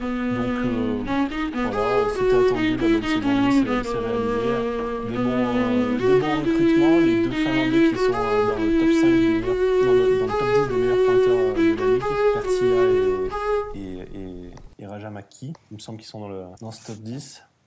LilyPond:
\new Staff \with { instrumentName = "viola" } { \time 4/4 \tempo 4 = 140 b2~ b8 cis'8 dis'8 b8 | gis'4 fis'4 dis'8 e'8 dis'8 cis'8~ | cis'8 b8 ais2. | b2 fis'8 dis'8 e'4~ |
e'4 dis'4 e'8 fis'8 gis'4 | e'2 fis'2 | gis'4 fis'2 e'8 fis'8 | gis'4 fis'2 gis'4 | }